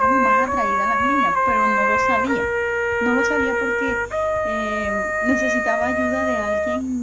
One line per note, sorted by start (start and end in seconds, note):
0.00 0.45 C5
0.46 1.35 C#5
1.35 2.26 C5
2.28 4.10 A#4
4.10 6.81 D#5